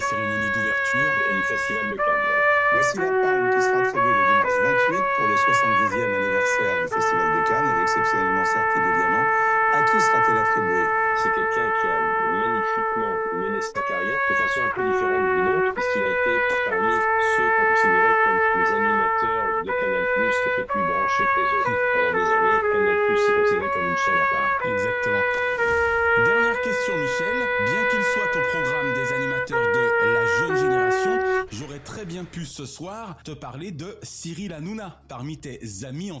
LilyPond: \new Staff \with { instrumentName = "trumpet" } { \time 4/4 \tempo 4 = 61 cis''2 d''4 fis'4 | cis''8 b'8 cis''4 b'4 a'4~ | a'1~ | a'2 cis''4 fis'4 |
b'4 a'2. | b'4 cis''4 b'8 a'8 gis'4 | cis''4 b'4 ais'4 b'4~ | b'2 ais'4 fis'4 | }